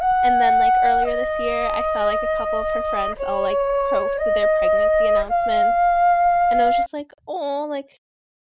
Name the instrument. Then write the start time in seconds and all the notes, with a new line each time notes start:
flute
0.00 F#5
1.04 D#5
3.17 C#5
4.18 D#5
5.28 F5